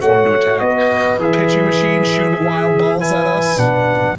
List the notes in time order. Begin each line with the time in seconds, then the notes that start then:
0.00 A3 F#4 C#5 F#5
0.59 B3 B4 D#5
1.18 E3 G#4 E5
2.40 G#4
2.97 E4 B4 G#5
3.56 B2 D4 F#5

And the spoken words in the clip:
form to attack, pitching machine shooting wild balls at us.